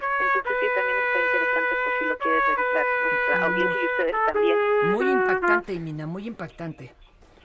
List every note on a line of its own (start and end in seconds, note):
0.00 0.43 C#5
0.45 2.19 B4
2.20 2.57 C#5
2.57 4.09 B4
4.12 4.34 A4
4.34 4.99 G#4
4.99 5.42 F#4
5.42 5.63 F4